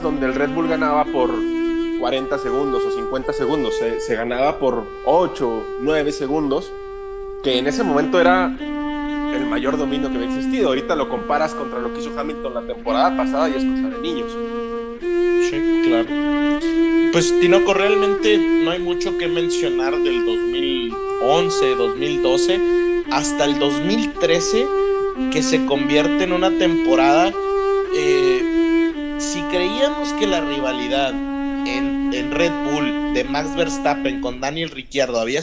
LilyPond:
\new Staff \with { instrumentName = "viola" } { \time 4/4 \tempo 4 = 56 c'4 e'4 g'4 a'4 | g'2. c'4 | d'4 c'4 ais2 | c'4 ais4 f'8 e'8 d'8 e'8 |
f'8 g'8 e'8 f'2 g'8~ | g'8 f'4 d'4 g'4 c'8 | d'8 e'4 g'8 fis'8 e'8 d'4~ | d'4 cis'4 d'4 cis'4 | }